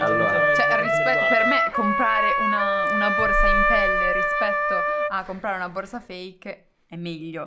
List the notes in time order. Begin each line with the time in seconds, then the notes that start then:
0.00 D5
0.83 E5
1.73 C#5
2.58 D5